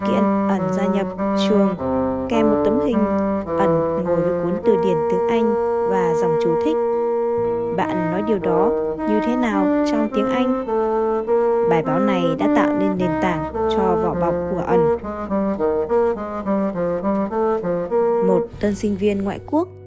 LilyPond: \new Staff \with { instrumentName = "bassoon" } { \time 4/4 \tempo 4 = 104 g4 fis4 g4 c4 | d4 g4 e4 f4 | ais1~ | ais4. dis'4 dis4 dis'8~ |
dis'8 d'4 c'4 a4 ais8~ | ais8 c'4 d'4 dis'4 a8~ | a8 f4 ais8 gis8 g8 dis8 ais8 | gis8 g8 f8 g8 a8 f8 ais4 | }